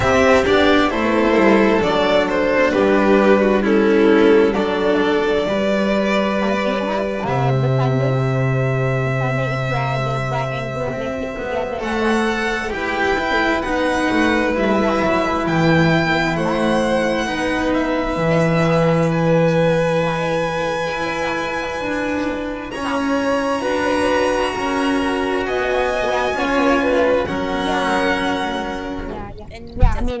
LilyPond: <<
  \new Staff \with { instrumentName = "violin" } { \time 4/4 \tempo 4 = 66 e''8 d''8 c''4 d''8 c''8 b'4 | a'4 d''2. | e''1~ | e''4 fis''4 g''4 fis''4 |
e''4 g''4 fis''4. e''8~ | e''4 gis''2.~ | gis''4 ais''2. | gis''2 fis''2 | }
  \new Staff \with { instrumentName = "violin" } { \time 4/4 g'4 a'2 g'8. fis'16 | e'4 a'4 b'2 | c''1~ | c''2 b'2~ |
b'2 c''4 b'4~ | b'1~ | b'4 cis''4 b'4 ais'4 | dis''4 cis''8 b'8 ais'2 | }
  \new Staff \with { instrumentName = "cello" } { \time 4/4 c'8 d'8 e'4 d'2 | cis'4 d'4 g'2~ | g'1~ | g'4 a'4 g'8 e'8 dis'4 |
e'2. dis'4 | e'1~ | e'2 fis'2~ | fis'4 f'4 cis'2 | }
  \new Staff \with { instrumentName = "double bass" } { \time 4/4 c'8 b8 a8 g8 fis4 g4~ | g4 fis4 g2 | c1 | c'8 b8 a4 e'4 b8 a8 |
g8 fis8 e4 a4 b4 | e2. e'4 | d'4 cis'4 d'4 cis'4 | b4 cis'4 fis2 | }
>>